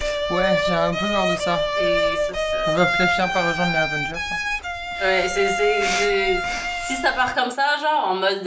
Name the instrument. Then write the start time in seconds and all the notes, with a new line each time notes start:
violin
0.00 D5
0.92 D#5
1.39 D5
2.33 D#5
2.77 F5
3.20 G5
4.14 G#5
4.63 F5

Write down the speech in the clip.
Ouais, j'ai un peu peur de ça. Et ça, ça, Ça va peut-être finir par rejoindre les Avengers. ça. Ouais, c'est, Si ça part comme ça, genre en mode.